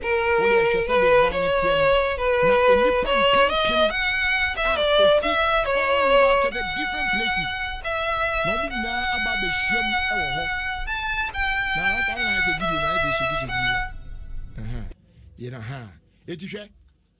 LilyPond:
\new Staff \with { instrumentName = "violin" } { \time 4/4 \tempo 4 = 138 ais'2 b'4 cis''4~ | cis''4 b'2 cis''4 | dis''4 fis''4. e''8 d''4 | e''4 cis''2 fis''4~ |
fis''2 e''2 | fis''1~ | fis''4 a''4 g''2 | fis''4 e''2 fis''4 | }